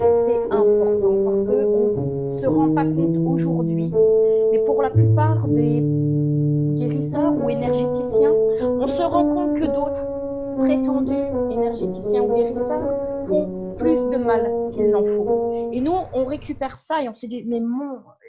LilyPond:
\new Staff \with { instrumentName = "tuba" } { \time 4/4 \tempo 4 = 122 ais4 gis4 g4 gis4 | cis4 dis4 e2 | a2 a,4 d4~ | d2~ d8 d'8 cis'8 b8~ |
b8 a4 b8 cis'8 d'4 cis'8~ | cis'4. c'4 cis'8 b8 ais8 | fis8 gis8 ais8 b8 cis'4 fis4 | b4 ais4 gis4 ais4 | }